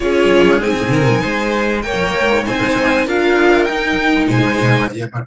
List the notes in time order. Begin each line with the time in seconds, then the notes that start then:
0.00 C#4 F4 G#4 C#5
0.59 C4 D#4 G#5
0.91 A#4
1.21 G#3 C5
1.81 A#3 A#4 C#5 G5
2.45 C4 D#4 C5 G#5
3.06 D4 F4 A#4 F5
3.64 D#4 G5
4.28 G#3 C5 G#5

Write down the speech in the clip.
y mamá le dice, mire, tenía como dos o tres semanas sin ir a la, tumba, mire, vaya, vaya para